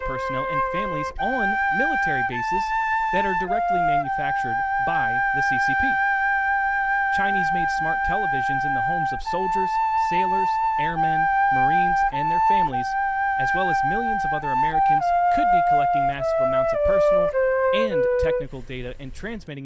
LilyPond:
\new Staff \with { instrumentName = "flute" } { \time 4/4 \tempo 4 = 104 c''2 g''2 | a''2 f''4 g''4~ | g''1~ | g''1 |
a''2. g''4~ | g''4 a''4 g''2~ | g''4 a''8 g''8 f''2 | e''4 d''4 c''4 b'4 | }